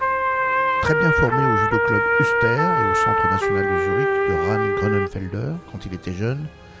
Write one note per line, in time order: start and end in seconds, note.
0.00 0.85 C5
0.85 1.28 A#4
1.30 1.71 A4
1.71 2.56 A#4
2.57 3.41 A4
3.41 5.12 G4